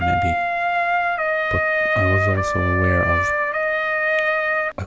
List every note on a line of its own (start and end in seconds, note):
0.00 1.17 F5
1.17 2.35 D#5
2.36 3.52 D5
3.52 4.70 D#5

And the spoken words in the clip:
may be. I was also aware of a